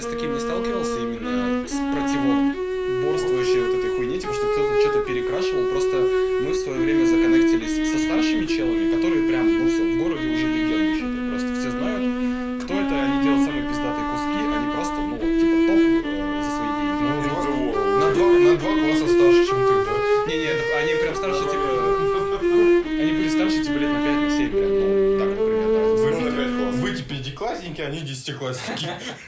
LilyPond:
\new Staff \with { instrumentName = "viola" } { \time 4/4 \tempo 4 = 71 ais4. b8 cis'4 fis'4~ | fis'4 gis'4 fis'2 | e'4 dis'4 e'2 | dis'4 b2 cis'4 |
d'2 e'4 d'4~ | d'4 g'8 f'8 dis'8 f'8 g'8 gis'8 | ais'4 g'4. f'8 dis'4 | d'4 g4 a4 b4 | }